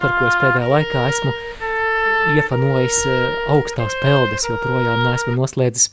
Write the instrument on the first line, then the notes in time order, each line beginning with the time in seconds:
oboe
0.00 F4
0.60 A#4
1.60 A4
2.50 A#4
3.78 C5
4.42 A#4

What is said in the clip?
par ko es pēdējā laikā esmu iefanojis eh, augstās peldes, joprojām neesmu noslēdzis